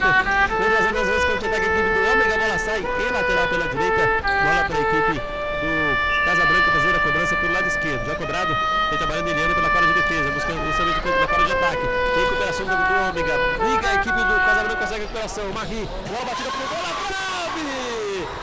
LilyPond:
\new Staff \with { instrumentName = "oboe" } { \time 4/4 \tempo 4 = 128 fis'8 g'8 a'4 b'4 a'4~ | a'2 b'2 | a'4 g'4 a'4 d''4~ | d''1~ |
d''4. dis''2 d''8~ | d''2~ d''8 dis''4 c''8 | d''8 c''8 b'2 fis'4 | b'4 a'8 g'8 fis'2 | }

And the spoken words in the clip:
Vem trazendo mais vezes contra-ataque a equipe do Ômega. A bola sai e lateral pela direita. Bola para a equipe do Casa Branca fazer a cobrança pelo lado esquerdo. Já cobrado, vem trabalhando Eliana pela quadra de defesa, buscando o lançamento na quadra de ataque. Recuperação do, do Ômega. Briga a equipe do Casa Branca, consegue a recuperação. Marri, bola batida pro gol, na trave!